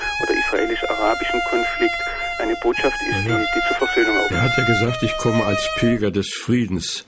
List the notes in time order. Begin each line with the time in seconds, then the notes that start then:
0.00 G#5
0.55 F5
2.72 G#5
3.28 F5
3.79 F#5
4.32 F5
4.87 D#5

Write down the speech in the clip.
oder israelisch-arabischen Konflikt eine Botschaft ist, ja. die, die zur Versöhnung aufruft. Er hat ja gesagt, ich komme als Pilger des Friedens.